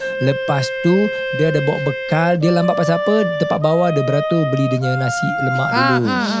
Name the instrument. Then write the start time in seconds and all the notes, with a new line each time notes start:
clarinet
0.00 C5
2.41 D5
3.59 D#5
4.80 F5